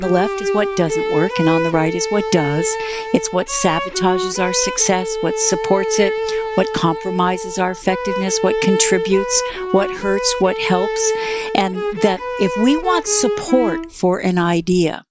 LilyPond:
\new Staff \with { instrumentName = "violin" } { \time 4/4 \tempo 4 = 138 g'2 a'4 b'4 | a'1 | cis''4 fis'4 b'4 a'4~ | a'1~ |
a'2 b'4 a'4~ | a'4 b'4 fis'4 b'4 | a'2. gis'8 a'8 | b'4. a'8 gis'4 e'4 | }